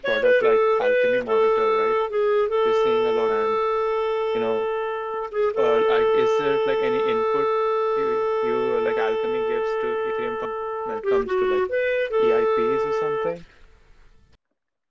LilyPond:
\new Staff \with { instrumentName = "clarinet" } { \time 4/4 \tempo 4 = 144 cis''8 b'8 a'4 b'4 a'4~ | a'4 gis'4 a'2~ | a'1~ | a'8. gis'8 a'2~ a'8.~ |
a'1~ | a'1~ | a'2~ a'8 g'8 fis'4 | b'4 a'2. | }